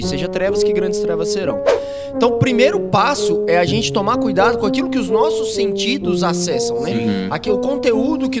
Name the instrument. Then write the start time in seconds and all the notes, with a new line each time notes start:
tuba
0.01 F#3
0.48 G#3
1.45 C#4
2.13 C4
2.25 A#3
2.47 G#3
2.73 F#3
3.15 G#3
3.66 C#3
4.12 C4
4.38 A#3
4.62 C4
5.08 A3
5.54 G3
6.02 F3
6.49 A#3
7.45 B3
7.92 C4